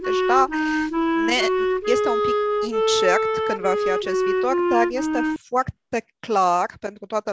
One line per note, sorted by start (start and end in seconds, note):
0.00 0.45 F#4
0.47 0.89 D#4
0.89 1.34 E4
1.35 1.80 F#4
1.81 2.69 G#4
2.69 3.58 A4
3.59 4.02 G#4
4.02 4.47 F#4
4.47 4.91 F4
4.92 5.36 D#4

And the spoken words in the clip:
Deci, da, ne, este un pic incert când va fi acest viitor, dar este foarte clar pentru toată